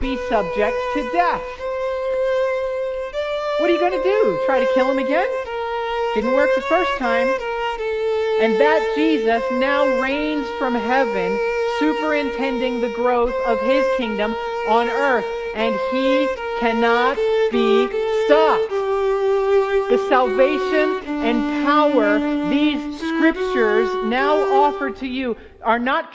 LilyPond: \new Staff \with { instrumentName = "violin" } { \time 4/4 \tempo 4 = 77 b'2 c''2 | d''4 c''2 ais'4 | c''8 cis''8 c''8 ais'8 a'2 | c''4 ais'2.~ |
ais'4 c''4 ais'2 | c''4 ais'4 a'8 g'8 a'4 | g'2 fis'4 d'4~ | d'4. e'8 fis'4 g'4 | }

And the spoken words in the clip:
be subject to death? What are you going to do? Try to kill him again? Didn't work the first time. And that Jesus now reigns from heaven, superintending the growth of his kingdom on earth. And he cannot be stopped the salvation and power these scriptures now offer to you are not